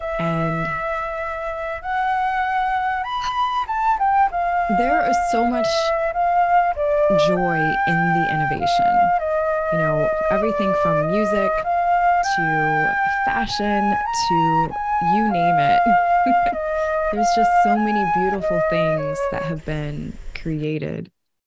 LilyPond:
\new Staff \with { instrumentName = "flute" } { \time 4/4 \tempo 4 = 98 e''2. fis''4~ | fis''4 b''4 a''8 g''8 f''4~ | f''4 e''4 f''4 d''4 | g''2 f''4 dis''4~ |
dis''4 d''4 dis''4 f''4 | g''2 gis''4 ais''4 | gis''4 f''2 dis''4 | f''4 gis''4 dis''4 cis''4 | }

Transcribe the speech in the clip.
and there is so much joy in the innovation. You know, everything from music to fashion to you name it. There's just so many beautiful things that have been created